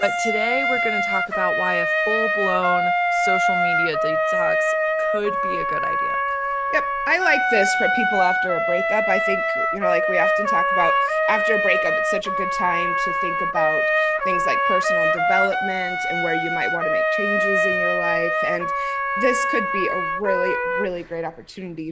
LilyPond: \new Staff \with { instrumentName = "trumpet" } { \time 4/4 \tempo 4 = 92 f''2 dis''2 | f''2 dis''2 | cis''2. fis''4~ | fis''4 e''2 dis''4 |
cis''4 dis''4.~ dis''16 cis''4~ cis''16~ | cis''8. dis''4 cis''4 dis''8 f''8 fis''16~ | fis''4.~ fis''16 dis''2~ dis''16~ | dis''8 cis''2~ cis''8 b'4 | }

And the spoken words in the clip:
But today we're going to talk about why a full blown social media detox could be a good idea. Yep. I like this for people after a breakup. I think, you know, like we often talk about after a breakup, it's such a good time to think about things like personal development and where you might want to make changes in your life. And this could be a really, really great opportunity